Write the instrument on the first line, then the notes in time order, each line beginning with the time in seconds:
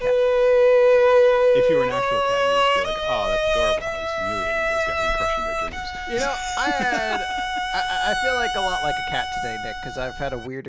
violin
0.00 B4
1.90 C#5
2.84 D#5
3.80 E5
5.72 F#5